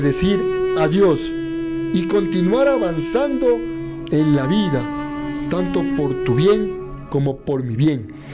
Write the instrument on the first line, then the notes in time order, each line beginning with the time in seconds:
viola
0.00 F#4
0.93 E4
4.18 D4
5.55 C#4
5.99 F#4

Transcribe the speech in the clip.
decir adiós y continuar avanzando en la vida, tanto por tu bien como por mi bien.